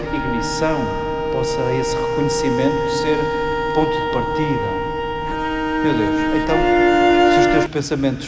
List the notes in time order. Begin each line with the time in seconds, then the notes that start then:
0.00 D#3 D#4 A#4 G5
5.30 D#4
6.48 D4 F4 F5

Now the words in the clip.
ignição, possa esse reconhecimento ser ponto de partida. Meu Deus, então, se os teus pensamentos